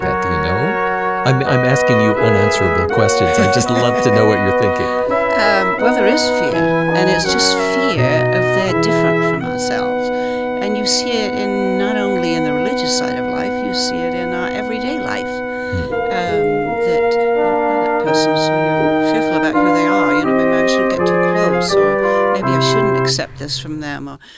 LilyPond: <<
  \new Staff \with { instrumentName = "trumpet" } { \time 4/4 \tempo 4 = 83 cis''2 dis''4 e''4 | fis''4 dis''2 e''4 | fis''4 gis''4 fis''8 e''8 dis''4 | e''4 fis''2.~ |
fis''1~ | fis''2 f''2~ | f''4 g''2 f''4 | dis''4 d''8 dis''16 f''16 d''4 c''4 | }
  \new Staff \with { instrumentName = "horn" } { \time 4/4 ais'2 b'2 | cis''4 b'2~ b'8 ais'8 | b'2 ais'4 fis'4 | gis'4 b'2.~ |
b'1~ | b'2. ais'4~ | ais'2. b'4 | c''2 b'4 g'4 | }
  \new Staff \with { instrumentName = "trombone" } { \time 4/4 fis'2. gis'4 | fis'2. e'4 | dis'4 e'8 dis'8 cis'4 dis'4 | e'4 dis'2.~ |
dis'1~ | dis'1 | d'4 dis'2 f'4 | g'4 gis'4 g'8 f'8 e'4 | }
  \new Staff \with { instrumentName = "tuba" } { \time 4/4 fis2 b4 ais8 gis8 | ais4 b2 cis'4 | b4 e4 fis4 b,4 | e4 b2.~ |
b1~ | b2 ais8 gis8 ais4~ | ais4 dis4 dis'4 d'4 | c'4 f4 g4 c4 | }
>>